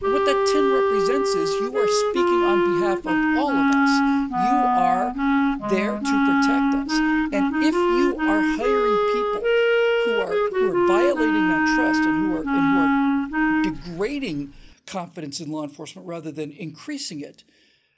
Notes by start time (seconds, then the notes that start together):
0.01 G4
1.72 G#4
2.13 F4
3.04 D#4
3.44 C#4
4.29 B3
5.14 C#4
5.58 G#3
6.01 C#4
6.85 D#4
7.29 C#4
7.50 D#4
7.71 F4
8.15 D#4
8.59 G#4
9.41 A#4
10.27 G#4
10.51 F#4
10.71 F4
11.13 D#4
12.42 C#4
13.29 D#4